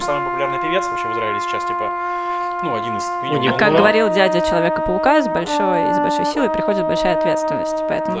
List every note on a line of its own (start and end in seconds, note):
0.00 3.62 F4
3.62 5.44 D#4
5.44 6.35 D4
6.37 8.18 D#4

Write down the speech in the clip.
самый популярный певец вообще в Израиле сейчас, типа, ну один из. как минимум. него- Он- Как говорил дядя Человека-паука, с большой, с большой силой приходит большая ответственность. Поэтому